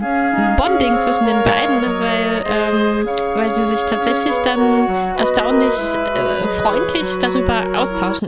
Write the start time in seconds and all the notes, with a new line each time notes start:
0.00 C#4 G#4 F5
0.31 D#4
0.62 C#4 G#4 C#5
0.90 C4
1.22 A#3 A#4
1.52 G#3
1.81 F#3 D#5
2.43 G#3 G#4 C5
3.03 C#3 C#5 F5
3.95 C#4
4.27 B3
4.54 A#3 F#4 F#5
4.86 F#3
5.15 B3 B4 D#5
5.48 A#3
5.75 G#3 E4 E5
6.09 F#4
6.37 F#3 G#4 D#5
6.68 E3 C#5
6.97 F#3 F#4
7.60 A#4
7.89 E4